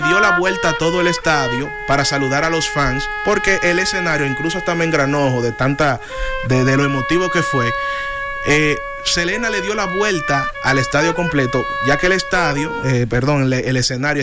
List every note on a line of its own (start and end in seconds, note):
0.00 0.40 F4
0.43 0.80 A#4
0.80 1.21 B4
1.22 1.63 A#4
1.63 6.09 G#4
6.09 6.49 C5
6.49 9.30 C#5
9.30 9.71 B4
9.73 10.12 C#5
10.12 10.52 D5
10.53 10.94 C#5
10.97 11.14 A4
11.14 11.34 B4
11.34 12.34 C#5
12.34 12.54 B4
12.55 12.96 A#4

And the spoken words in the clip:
dio la vuelta a todo el estadio para saludar a los fans, porque el escenario, incluso hasta me engranojo de tanta, de, lo emotivo que fue, eh, Selena le dio la vuelta al estadio completo, ya que el estadio, eh, perdón, el, escenario